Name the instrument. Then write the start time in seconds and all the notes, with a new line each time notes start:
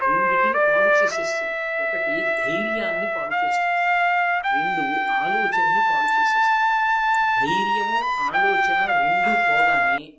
trumpet
0.00 C5
0.54 D5
1.11 E5
3.30 F5
4.43 G5
5.52 A5
7.46 A#5
8.02 B5
8.33 G5
8.87 F5